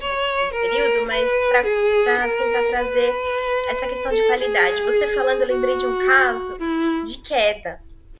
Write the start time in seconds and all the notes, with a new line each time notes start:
0.00 C#5
0.51 A#4
1.10 B4
1.63 G#4
2.20 A#4
2.76 B4
4.09 A4
4.39 G#4
5.48 F#4
6.59 E4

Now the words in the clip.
nesse período, mas para para tentar trazer essa questão de qualidade. Você falando, eu lembrei de um caso de queda.